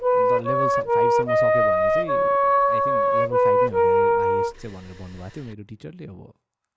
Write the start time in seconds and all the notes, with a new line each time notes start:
0.00 B4
0.42 C#5
0.84 A#4
1.26 D#5
2.05 C#5
3.29 B4
3.71 A#4